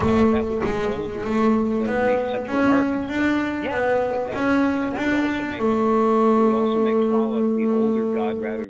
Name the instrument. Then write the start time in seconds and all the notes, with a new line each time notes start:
double bass
0.00 A3
0.64 G#3
1.24 A3
1.86 B3
2.47 C#4
3.08 D4
3.70 B3
4.34 C#4
4.97 D4
5.58 A3